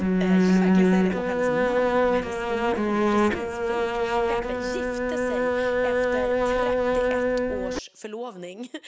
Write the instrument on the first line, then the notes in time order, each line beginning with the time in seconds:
cello
0.00 F#3
1.12 B3
2.22 A#3
2.76 G#3
3.33 A#3
4.42 B3